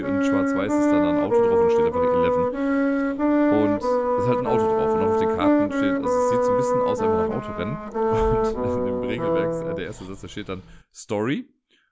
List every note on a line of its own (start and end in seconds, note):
0.00 0.63 C#4
0.67 1.28 D4
1.28 1.90 A#3
1.90 2.51 B3
2.51 3.15 C#4
3.17 3.80 D4
3.80 4.43 B3
4.44 5.39 A3
5.39 5.68 D4
5.68 6.00 C#4
6.02 6.96 B3
6.96 7.28 A3
7.28 7.91 G#3
7.93 8.52 A3
8.52 9.16 B2
9.16 9.79 E3